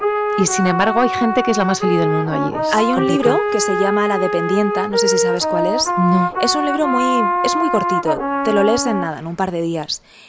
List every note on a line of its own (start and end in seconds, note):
0.00 0.46 G#4
0.47 1.80 F#4
1.80 2.26 G#4
2.29 2.52 C#4
2.54 2.76 D#4
2.76 2.97 F4
2.97 3.20 G4
3.22 4.91 G#4
4.91 5.37 A#4
5.40 5.85 D#4
5.85 6.31 F4
6.35 6.81 F#4
6.81 8.05 F4
8.05 8.16 D#4
8.19 9.11 C#4